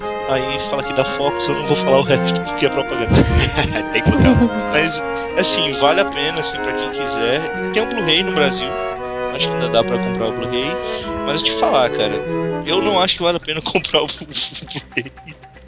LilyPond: <<
  \new Staff \with { instrumentName = "clarinet" } { \time 4/4 \tempo 4 = 147 dis''2 f''4 cis''4 | dis''4 f''2.~ | f''4 g''2 f''4~ | f''4 dis''4 f''4 fis''4~ |
fis''4 f''4 fis''4 gis''4 | fis''4 e''4 dis''4 cis''4~ | cis''4 dis''2 e''4 | cis''4 b'2 a'4 | }
  \new Staff \with { instrumentName = "violin" } { \time 4/4 c''2 cis''4 f'4 | ais'4 a'4 ais'2~ | ais'2 c''2 | ais'4. gis'4. ais'4 |
gis'2 ais'4 b'4 | ais'4 cis''4 b'2 | ais'4 b'2. | a'2 gis'4 e'4 | }
  \new Staff \with { instrumentName = "saxophone" } { \time 4/4 gis'2. ais'4~ | ais'4 c'4 d'8 dis'8 f'8 dis'8 | f'8 d'8 dis'2. | cis'4 dis'4 cis'2 |
dis'4 cis'4. fis'4 f'8 | fis'2. gis'4 | fis'2. e'4~ | e'4 fis'4 e'8 d'8 cis'4 | }
  \new Staff \with { instrumentName = "cello" } { \time 4/4 gis8 ais8 c'8 gis8 cis'8 c'8 ais8 gis8 | fis4 f4 ais8 c'8 d'8 c'8 | d'8 ais8 dis'8 d'8 c'8 ais8 gis4 | ais4 c'4 cis'4 ais4 |
c'4 cis'4 ais8 fis8 cis'4 | fis4 ais4 b4 e4 | fis4 b,4 b8 a8 gis4 | a4 d4 e4 a,4 | }
>>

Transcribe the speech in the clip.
Aí fala aqui da Fox, eu não vou falar o resto porque é propaganda. tem que botar. Mas assim, vale a pena assim para quem quiser. Tem um Blu-ray no Brasil. Acho que ainda dá pra comprar o Blu-ray, mas eu te falar, cara, eu não acho que vale a pena comprar o Blu-ray.